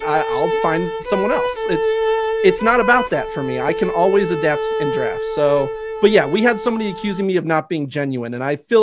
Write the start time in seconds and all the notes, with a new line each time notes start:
0.00 A4
1.04 B4
1.55 A4
2.58 B4
3.10 A4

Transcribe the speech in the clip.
I, I'll find someone else. It's it's not about that for me. I can always adapt in drafts. So, but yeah, we had somebody accusing me of not being genuine, and I feel